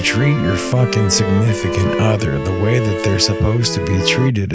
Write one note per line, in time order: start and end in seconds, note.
0.00 0.37 A#3
0.00 0.36 D4
0.00 0.75 F4
0.00 0.74 D5
0.40 0.72 A3
0.40 0.75 C4
0.72 1.43 G3
0.72 1.47 A#3
0.72 1.08 G4
0.72 1.47 E5
1.08 1.44 A4
1.46 2.18 G#3
1.46 2.18 F4
1.46 2.16 B4
1.46 2.18 D5
2.16 3.59 A3
2.16 3.96 E4
2.16 3.59 A4
2.16 3.58 C#5
3.58 4.30 E3
3.58 4.30 G#4
3.58 4.30 B4
3.98 4.30 D4